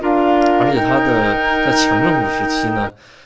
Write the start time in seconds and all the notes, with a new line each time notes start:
0.00 D4 F4 A#4 F5
0.74 D#4 G5